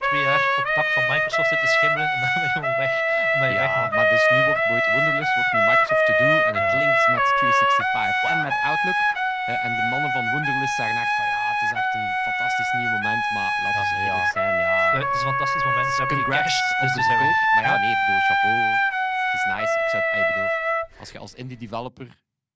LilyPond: \new Staff \with { instrumentName = "trumpet" } { \time 4/4 \tempo 4 = 92 cis''4 dis''4 e''4 fis''4 | e''2 dis''4 e''4 | fis''8 e''8 dis''4 e''4 cis''4 | fis''4 gis''4 fis''2 |
gis''2 fis''2 | gis''2 e''4 cis''4~ | cis''4 fis''4 a''4 g''4~ | g''4 fis''4 e''2 | }